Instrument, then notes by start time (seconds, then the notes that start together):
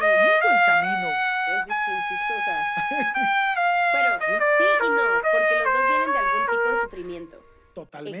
trumpet
0.00 D#5
0.41 F5
0.82 F#5
1.69 G#5
3.14 G5
3.56 F5
4.20 D#5
4.39 D5
4.80 A#4
5.23 D#5
5.64 C5
6.05 C#5
6.47 A#4